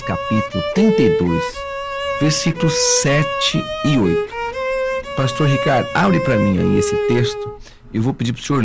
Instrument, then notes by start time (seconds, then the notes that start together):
violin
0.00 C#5
0.51 D5
0.75 A4
1.27 B4
1.53 C#5
2.55 B4
3.05 C#5
3.51 D#5
4.02 G#4
4.30 A#4
4.52 C5
5.03 C#5
6.04 C5
6.56 G#4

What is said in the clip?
capítulo 32, versículos 7 e 8. Pastor Ricardo, abre para mim aí esse texto. Eu vou pedir para o senhor